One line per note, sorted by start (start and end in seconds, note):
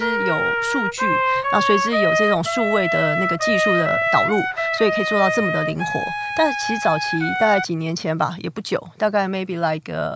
0.00 0.95 A#4
0.98 1.42 C5
1.42 1.90 C#5
1.91 2.39 D#5
2.44 3.39 E5
3.39 3.84 D#5
3.84 4.29 E5
4.29 4.53 F#5
4.56 4.78 E5
4.78 5.74 D#5
5.78 7.20 G#5
7.20 7.65 F#5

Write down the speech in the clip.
之有数据，然后随之有这种数位的那个技术的导入，所以可以做到这么的灵活。但是其实早期大概几年前吧，也不久，大概 maybe like